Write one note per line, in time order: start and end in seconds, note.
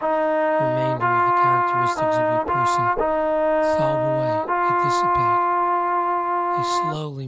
0.01 1.00 D#4
1.00 1.96 F4
1.96 2.46 D#4
2.47 2.97 F4
2.99 4.47 D#4
4.47 6.95 F4